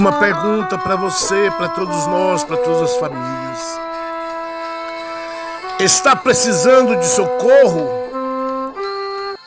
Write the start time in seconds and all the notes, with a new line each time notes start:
0.01 D4
0.30 E4
0.59 F#4
1.24 E4
1.86 D4
2.48 B3
3.12 E4
5.61 F#4
6.24 B3
8.10 C4
8.75 G4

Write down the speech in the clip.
uma pergunta para você, para todos nós, para todas as famílias. Está precisando de socorro?